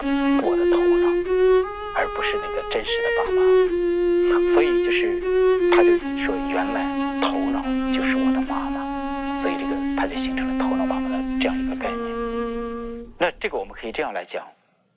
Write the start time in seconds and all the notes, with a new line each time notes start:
0.02 C#4
0.43 F4
1.25 F#4
1.63 G#4
2.87 A#4
3.27 F#4
3.68 F4
5.22 F#4
5.59 F4
6.01 C#4
7.63 C4
8.47 C#4
10.12 C4
11.82 A#3